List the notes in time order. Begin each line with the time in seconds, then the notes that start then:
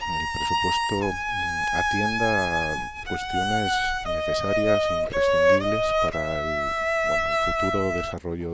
0.00 A#5
1.01 G#5
3.06 F#5
4.04 D#5
5.12 C#5
5.60 D#5
6.12 E5